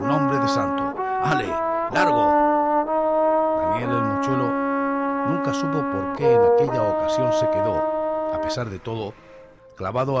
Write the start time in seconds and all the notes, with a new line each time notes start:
0.00 C#4
0.97 F#4
1.44 E4
1.93 D4
2.86 D#4
3.81 C#4
6.19 A#3
6.68 D#4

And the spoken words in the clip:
nombre de santo. ¡Ale! ¡Largo! Daniel el mochuelo nunca supo por qué en aquella ocasión se quedó, a pesar de todo, clavado